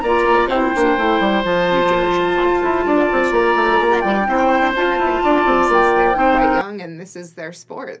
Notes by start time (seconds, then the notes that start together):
0.00 A#3 F4 D5 A#5
0.48 C4 E4 C5 G5
0.74 A#3 D4
0.97 A3 E4
1.20 G3
1.44 F3 F4 A5
2.38 F4
2.62 E4
2.86 D4 D5
3.12 C4
3.31 A#3 A#5
3.56 A3
3.80 A#3
4.00 G3 G5
4.27 C4 E4 C5
4.75 F4 A5
4.98 E4
5.23 D4 D5
5.45 C4
5.68 A#3 G5
6.13 C4 D#4 C5
6.41 A#4